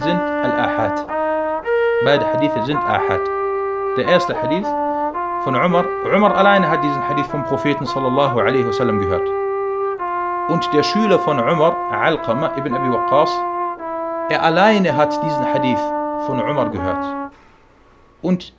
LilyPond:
\new Staff \with { instrumentName = "trombone" } { \time 4/4 \tempo 4 = 111 d'2 dis'4 ais'4 | dis'4 f'8 g'2 f'8 | dis'8 d'4 f'4 g'4 f'8~ | f'4. e'4 f'4 g'8~ |
g'2~ g'8 f'4.~ | f'2~ f'8 e'4 f'8~ | f'4. e'2 d'8~ | d'2. cis'4 | }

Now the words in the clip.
sind Al-Ahad. Beide Hadithe sind Ahad. Der erste Hadith von Umar. Umar alleine hat diesen Hadith vom Propheten sallallahu alaihi wasallam gehört. Und der Schüler von Umar, Al-Qama ibn Abi Waqqas, er alleine hat diesen Hadith von Umar gehört. Und